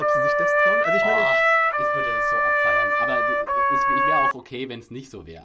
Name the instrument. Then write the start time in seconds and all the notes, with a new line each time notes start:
trumpet
0.00 D5
0.84 E5
1.72 D5
3.47 C#5